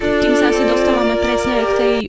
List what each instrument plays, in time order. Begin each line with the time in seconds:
0.00 cello D4, viola F4, violin A4 D5
0.51 cello C4
1.01 cello A#3, violin A#4
1.54 viola G4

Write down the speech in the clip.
Tak... Tým sa asi dostávame presne aj k tej